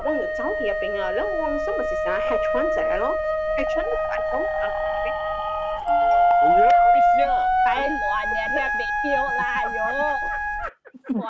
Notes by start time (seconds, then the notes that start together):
0.00 D#5
5.84 F5
7.26 F#5
7.75 G#5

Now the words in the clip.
往 don't 边啊，你往 any calling my 啊！哎呀 and talking 哟